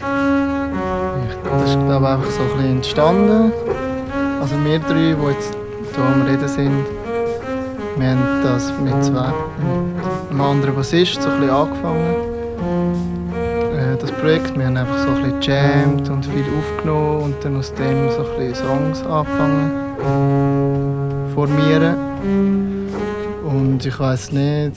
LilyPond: \new Staff \with { instrumentName = "double bass" } { \time 4/4 \tempo 4 = 81 cis'4 fis4 cis4 gis4 | ais4 c'8 cis'8 dis'8 cis'8 gis4 | cis'4 gis8 ais8 c'8 gis8 cis'4 | cis8 dis8 f8 fis8 gis4 cis'4 |
ais4 f4 ais4 c'4 | cis'4 cis4 gis2 | ais4 c'4 cis'4 cis4~ | cis4 cis'4 g4 gis4 | }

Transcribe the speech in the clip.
Ich, das ist glaube ich einfach so ein bisschen entstanden. Also wir drei, die jetzt hier am Reden sind, wir haben das mit, zwei, mit einem anderen Bassist so ein angefangen. Äh, das Projekt. Wir haben einfach so ein bisschen gejammt und viel aufgenommen und dann aus dem so ein bisschen Songs angefangen zu formieren. Und ich weiß nicht,